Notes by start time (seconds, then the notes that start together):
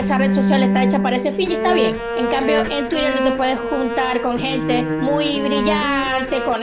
0.00 G3
1.48 A3
1.95 A#3
2.41 A3
2.67 A#3
2.93 C4
3.38 A#3
4.37 D#3
5.33 G#3
5.81 C#4
6.06 C4
6.28 A#3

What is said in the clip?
esa red social está hecha para ese fin y está bien. En cambio, en Twitter tú te puedes juntar con gente muy brillante, con